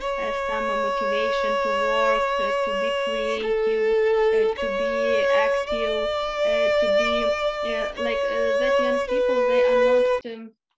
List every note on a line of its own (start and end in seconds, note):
0.00 3.40 C#5
3.42 4.55 A4
4.56 5.66 C#5
5.66 7.92 D5
7.96 9.07 C#5
9.07 10.20 B4